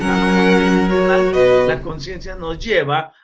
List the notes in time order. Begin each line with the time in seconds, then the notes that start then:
0.00 F#3 C#4 A#4 F#5
0.89 F#4 C#5
1.32 B2 B4 D#5